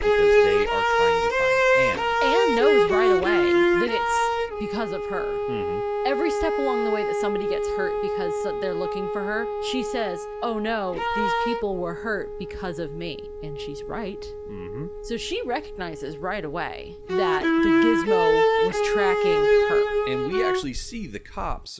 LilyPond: \new Staff \with { instrumentName = "violin" } { \time 4/4 \tempo 4 = 93 gis'4 ais'4 c''4 ais'4 | gis'8 fis'8 f'4 ais'4 gis'4~ | gis'1~ | gis'1~ |
gis'4 ais'4 gis'2~ | gis'1~ | gis'2~ gis'8 fis'8 e'4 | a'4 gis'2~ gis'8 fis'8 | }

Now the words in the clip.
because they are trying to find Anne. Anne knows right away that it's because of her. Mm-hmm. Every step along the way that somebody gets hurt because they're looking for her, she says, Oh no, these people were hurt because of me. And she's right. Mm-hmm. So she recognizes right away that the gizmo was tracking her. And we actually see the cops,